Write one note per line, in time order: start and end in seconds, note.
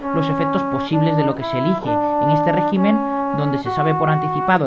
0.00 0.90 C#4
0.90 1.36 D4
1.36 1.82 E4
1.85 2.74 D4
2.74 3.65 C#4
3.65 4.56 F#4